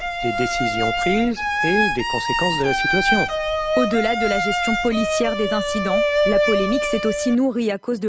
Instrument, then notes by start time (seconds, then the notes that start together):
violin
0.00 F5
1.35 G#5
1.98 A#5
2.64 G5
3.28 D#5
3.92 F5
4.92 D#5
5.23 D5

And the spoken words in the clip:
des décisions prises et des conséquences de la situation. Au-delà de la gestion policière des incidents, la polémique s'est aussi nourrie à cause de